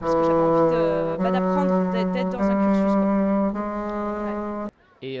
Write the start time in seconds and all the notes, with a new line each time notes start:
0.01 E3
1.17 F#3
2.37 G3
3.52 G#3